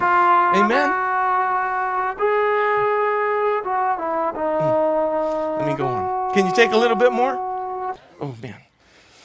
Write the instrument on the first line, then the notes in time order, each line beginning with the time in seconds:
trombone
0.00 F4
0.72 F#4
2.19 G#4
3.63 F#4
3.98 E4
4.35 D#4
5.79 F#4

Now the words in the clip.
Amen? Yeah. Mm. Let me go on. Can you take a little bit more? Oh, man.